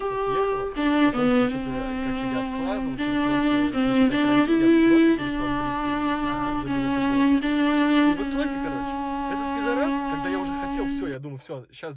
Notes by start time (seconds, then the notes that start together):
0.00 G4
0.76 D4
1.13 B3
1.48 C4
2.98 D4
3.73 C4
4.11 D4
4.47 E4
5.18 D4
6.66 C#4
7.41 D4
8.16 C#4